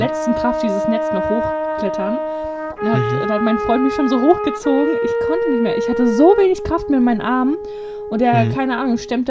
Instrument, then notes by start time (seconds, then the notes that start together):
trombone
0.00 D#4
2.77 G#4
4.63 A#4
6.47 G#4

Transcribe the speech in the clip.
letzten Kraft dieses Netz noch hochklettern. Und hat, Mhm. dann hat mein Freund mich schon so hochgezogen. Ich konnte nicht mehr. Ich hatte so wenig Kraft mehr in meinen Armen. Und der, Mhm. keine Ahnung, stemmt